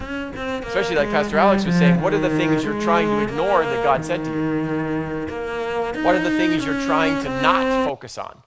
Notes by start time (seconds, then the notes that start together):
0.00 C#4
0.36 C4
0.62 A#3
0.98 G#3
1.32 G3
1.65 F3
1.98 D#3
2.64 G#3
3.28 A#3
3.96 D#3
5.29 A#3
5.94 D#4
6.59 C#4
7.24 C4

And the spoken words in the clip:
Especially like Pastor Alex was saying, what are the things you're trying to ignore that God said to you? What are the things you're trying to not focus on?